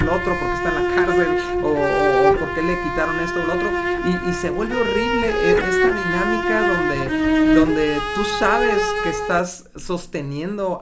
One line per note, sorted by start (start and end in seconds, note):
0.00 1.75 F4
1.76 2.35 G4
2.36 4.71 F4
4.71 5.28 A#4
5.28 5.57 G#4
5.60 5.89 F#4
5.89 7.06 F4
7.07 7.66 D#4
7.66 9.40 G#4